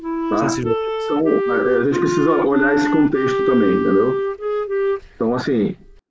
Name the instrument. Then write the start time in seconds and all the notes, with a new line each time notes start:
clarinet
0.00 E4
0.61 A4
1.22 G4
1.90 F4
2.48 D4
3.11 G4
4.38 G#4
4.67 G4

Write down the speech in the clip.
Tá? Então, a gente precisa olhar esse contexto também, entendeu? Então, assim,